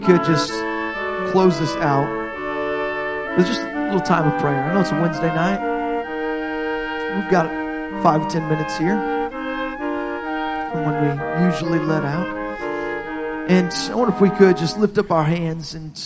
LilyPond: <<
  \new Staff \with { instrumentName = "flute" } { \time 4/4 \tempo 4 = 129 a'8 b'8 cis''4 d''4 e''8 d''8 | cis''4 d''2 e''4 | fis''4 g''4 dis''4 f''4~ | f''4 g''2.~ |
g''4 ais''4 gis''4 g''4 | gis''2 g''4 f''4 | dis''4 cis''4 c''4 ais'4~ | ais'2 gis'2 | }
  \new Staff \with { instrumentName = "oboe" } { \time 4/4 e'4 a'2 b'4 | a'1~ | a'4 g'2 c''4 | ais'1~ |
ais'2 c''4 ais'4 | c''4 ais'2~ ais'8 gis'8 | g'4 gis'8 ais'8 c''8 gis'4.~ | gis'4 g'4 dis'2 | }
  \new Staff \with { instrumentName = "clarinet" } { \time 4/4 cis'8 d'8 e'4 fis'4 e'4~ | e'4 fis'2 e'4 | d'2 dis'2 | d'4 dis'2.~ |
dis'2. d'4 | dis'4 f'4 dis'4 d'4 | ais4 f'4 dis'4 f'4 | dis'4. cis'8 b2 | }
  \new Staff \with { instrumentName = "bassoon" } { \time 4/4 a,4 a4 gis8 fis8 gis4 | a4 d2 cis'4 | d'4 b4 c'8 g8 gis8 f8 | ais4 dis2. |
dis'4 g4 gis4 ais4 | c'4 d'4 dis'4 ais4 | dis4 f8 g8 gis4 d4 | dis2 gis2 | }
>>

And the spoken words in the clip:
could just close this out with just a little time of prayer. I know it's a Wednesday night. We've got five or ten minutes here from when we usually let out. And I wonder if we could just lift up our hands and